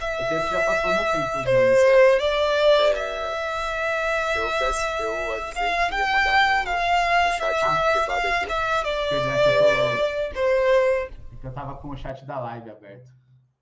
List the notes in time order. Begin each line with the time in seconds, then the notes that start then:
0.00 E5
1.45 C5
2.19 D5
2.95 E5
5.55 F5
5.91 G5
6.66 F5
7.39 E5
8.08 F5
8.48 E5
8.84 D5
10.34 C5